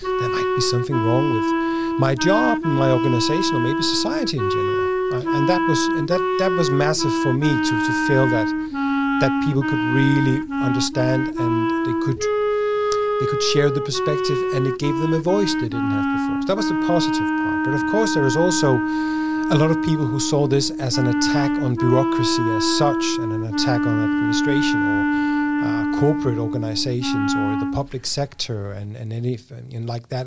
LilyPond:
\new Staff \with { instrumentName = "clarinet" } { \time 4/4 \tempo 4 = 69 fis'4 e'4. dis'8 e'4~ | e'4 fis'4 e'4 fis'4 | e'8 dis'4. cis'4 dis'4 | cis'8 dis'8 e'4 gis'2 |
fis'4 e'8 dis'8 cis'4 dis'4~ | dis'1 | d'4 e'2 d'4~ | d'2. cis'4 | }